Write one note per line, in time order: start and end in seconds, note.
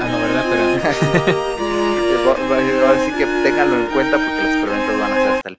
0.00 0.43 D#4
0.00 1.57 D#5
0.00 0.77 G#5
0.08 0.80 C4
0.43 0.82 F4
0.80 1.57 A#3
0.80 1.57 G4
0.80 2.34 A#5
1.57 1.97 G#3
1.57 2.34 F4
1.57 2.34 D5
1.98 2.36 A#3
2.34 3.09 C4
2.34 3.12 D#4
2.34 3.11 C5
2.34 3.88 G#5
3.09 3.86 D4
3.09 3.89 F4
3.09 4.66 A#4
3.88 4.65 D#4
3.88 5.41 D#4
3.88 4.66 G5
4.66 5.41 C4
4.66 5.41 C5
4.66 5.41 G#5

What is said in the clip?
Ah, no, ¿verdad? Espérame. Eh, ahora sí que ténganlo en cuenta porque las preventas van a ser hasta el